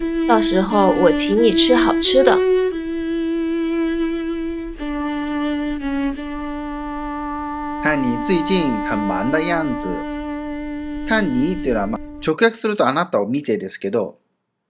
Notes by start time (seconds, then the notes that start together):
0.00 E4
0.69 D4
1.36 E4
2.04 F#4
2.71 E4
4.79 D4
5.80 C#4
6.16 D4